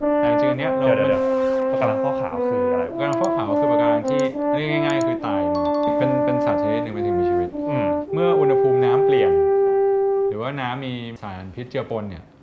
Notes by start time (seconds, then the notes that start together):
0.00 D4
0.58 C4
2.31 B3
2.89 E4
3.45 D4
4.02 C4
4.33 D4
4.62 E4
5.19 D4
6.92 F4
7.52 D4
8.08 G4